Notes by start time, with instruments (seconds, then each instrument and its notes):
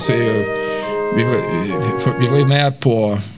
0.00 tuba G3, trombone D#4, horn A#4, trumpet D#5
0.82 tuba G#3, horn G#4, trumpet C5
1.67 tuba A#3, trombone C#4, horn F#4, trumpet C#5
2.09 horn F4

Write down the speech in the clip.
Så vi, var, eh, vi var ju med på